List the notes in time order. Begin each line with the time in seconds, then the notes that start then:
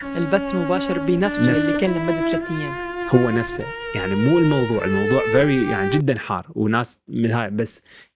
0.01 C#4
1.22 D4
1.84 E4
2.41 F4
3.60 A#4
4.79 A4
5.42 G4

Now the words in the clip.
البث المباشر بنفسه نفسه. اللي كان لمدة ثلاث أيام. هو نفسه. يعني مو الموضوع الموضوع فيري يعني جدا حار وناس من هاي بس